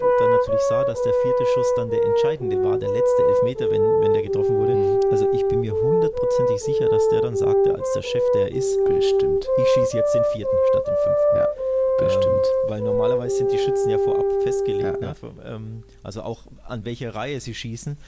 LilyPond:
\new Staff \with { instrumentName = "horn" } { \time 4/4 \tempo 4 = 127 b'4 cis''4 b'2 | ais'4 fis'4 b'4. a'8~ | a'4 g'2. | a'4 b'4 a'4. g'8~ |
g'8 c''8 b'4 g'2 | c''4 d''4 c''4 d''4~ | d''8 c''2~ c''8 b'4 | g'1 | }